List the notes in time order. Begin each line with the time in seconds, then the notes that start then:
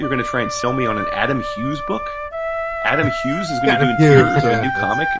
0.01 D5
2.31 E5
3.46 F5
4.60 G5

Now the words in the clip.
you're going to try and sell me on an Adam Hughes book. Adam Hughes is going to do Adam Hughes, interiors of a new comic?